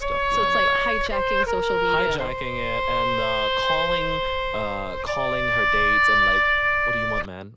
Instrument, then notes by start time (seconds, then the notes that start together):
oboe
0.00 C#5
1.11 C5
1.46 A#4
2.19 C5
5.06 D5